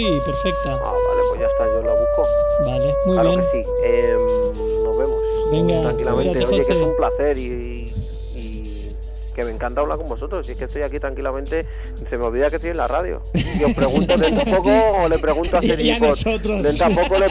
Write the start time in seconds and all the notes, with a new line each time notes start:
0.01 C#5
0.90 B4
1.36 C#5
1.83 D5
2.71 C#5
3.64 B4
4.55 A4
6.37 B4
7.26 A4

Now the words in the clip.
y perfecta. Ah, vale, pues ya está, yo la busco. Vale, muy claro bien. que sí. Em, nos vemos. Venga, Tranquilamente. Oye, que es un placer y, y que me encanta hablar con vosotros. Si es que estoy aquí tranquilamente, se me olvida que estoy en la radio. Y os pregunto dentro de poco o le pregunto a Y- y Sergi a por, nosotros. dentro de poco le